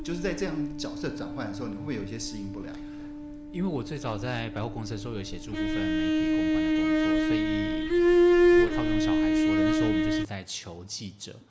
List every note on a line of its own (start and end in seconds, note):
0.00 5.52 D4
5.52 7.89 D#4
7.89 8.68 F4
8.69 10.25 D#4